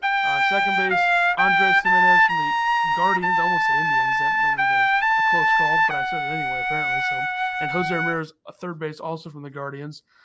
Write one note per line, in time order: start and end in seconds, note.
0.01 0.90 G5
0.90 1.35 F5
1.37 1.82 G5
1.84 2.29 A5
2.29 3.19 A#5
3.21 4.57 A5
4.57 5.01 G5
5.01 5.90 A5
5.90 8.17 F#5